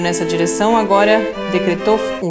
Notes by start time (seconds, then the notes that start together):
0.00 A3 C4 E4 A4
0.65 D4 B4
0.88 E4 A4 C5
1.31 G3 G4 B4 D5
1.77 C4 C5 D#5